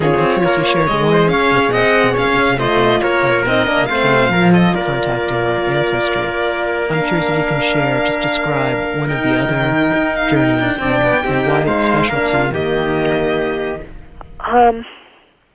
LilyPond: <<
  \new Staff \with { instrumentName = "violin" } { \time 4/4 \tempo 4 = 139 cis''2 dis''4 f''4 | fis''4 f''4 dis''4 cis''4 | dis''4 f''4. dis''8 d''4~ | d''1 |
f''1~ | f''4 g''2~ g''8 f''8 | g''2. f''4~ | f''4 dis''2. | }
  \new Staff \with { instrumentName = "trumpet" } { \time 4/4 gis'4 ais'8 cis''4 c''8 cis''4 | dis''4 cis''4 c''4 ais'4~ | ais'4 c''4 ais'8 a'8 ais'4~ | ais'1~ |
ais'1~ | ais'1~ | ais'4 d''4 g'4 c''4 | ais'8 f'8 g'2. | }
  \new Staff \with { instrumentName = "horn" } { \time 4/4 f'2 gis'2~ | gis'2 f'2 | dis'8 d'8 c'4 f'2~ | f'1 |
d'1~ | d'4 dis'2.~ | dis'4 d'4 dis'2 | d'4 ais2. | }
  \new Staff \with { instrumentName = "cello" } { \time 4/4 cis'8 c'8 ais4 gis4 cis'4 | c'4 cis'4 a4 ais4 | c'8 ais8 a4 f4 ais4~ | ais1~ |
ais1~ | ais4 dis'4 dis4 dis'4~ | dis'8 d'8 c'8 b8 c'8 ais8 gis4 | ais4 dis2. | }
>>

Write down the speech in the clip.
And I'm curious, you shared one with us, the example of the, the cave and contacting our ancestry. I'm curious if you can share, just describe one of the other journeys and, and why it's special to you. Um,